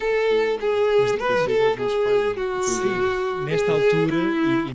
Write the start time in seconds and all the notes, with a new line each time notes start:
0.00 A4
0.60 G#4
1.19 B4
1.47 A4
1.77 G#4
2.36 F#4
3.49 G#4
4.10 E4